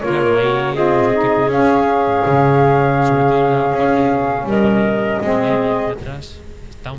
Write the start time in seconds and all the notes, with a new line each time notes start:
0.00 A#3 F4 A#4 C#5
0.40 F#4
0.73 C4 F4 G#4 D#5
1.12 D#4
1.48 C#4 F5
2.26 C#3
3.71 C#4
4.43 G3 A#4 D#5
5.21 G#3 C4 G#4